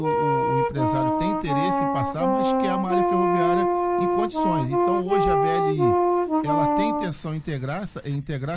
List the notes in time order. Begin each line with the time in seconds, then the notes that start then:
0.00 A#4
0.73 D#4
1.43 C#4
2.15 C4
2.86 F4
4.31 D#4
4.67 F4
5.04 G4
5.74 F4
6.27 D#4
6.43 D4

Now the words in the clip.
o, o, o, empresário tem interesse em passar, mas quer a malha ferroviária em condições. Então hoje a VLI ela tem intenção de integrar essa, integrar